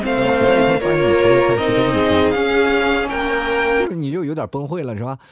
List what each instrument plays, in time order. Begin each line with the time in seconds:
0.00 cello A3, viola C4, violin C5 F5
0.80 cello A#3, viola F4, violin A#4 C#5
1.57 cello C4, viola D#4, violin D#5
1.94 violin G#4
2.30 cello C#4, viola C#4, violin F5
3.09 cello A#3, violin A#4 G5